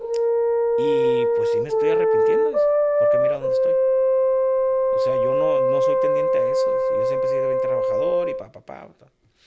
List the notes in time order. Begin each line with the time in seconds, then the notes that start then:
0.00 A#4
1.68 A4
2.53 D5
3.40 C5